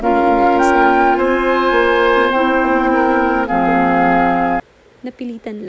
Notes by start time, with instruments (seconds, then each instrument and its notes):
0.00 bassoon C#4, clarinet F4, oboe A#4, flute F5
0.58 flute G5
1.15 bassoon C4, oboe C5, flute G#5
1.71 bassoon A#3
2.31 bassoon C4, clarinet E4, flute G5
2.93 oboe A#4
3.46 bassoon F3, clarinet C4, oboe G#4, flute F5